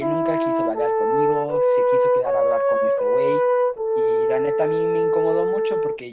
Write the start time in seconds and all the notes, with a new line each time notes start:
0.00 E4
0.74 A4
1.49 B4
2.23 C#5
2.98 B4
3.76 A4